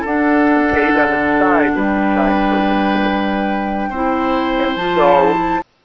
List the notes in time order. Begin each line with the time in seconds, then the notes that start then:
0.00 D4 A4 F#5
0.07 D4
0.91 D3
1.75 G3 B4 G5
3.89 C4 E4 C5
4.76 F3 F4 A5
5.17 E4